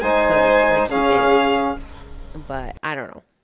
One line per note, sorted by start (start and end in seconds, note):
0.00 0.87 G#3
0.00 0.90 D#4
0.00 0.89 C5
0.00 0.87 G#5
0.87 1.74 C#3
0.87 1.77 C#4
0.87 1.76 G#4
0.87 1.77 F5